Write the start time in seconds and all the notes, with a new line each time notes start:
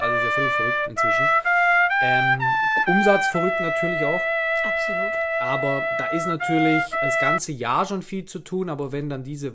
0.00 D5
0.96 E5
1.44 F5
1.89 G5
2.39 A5
2.86 G5
3.33 E5
6.39 F5
6.91 E5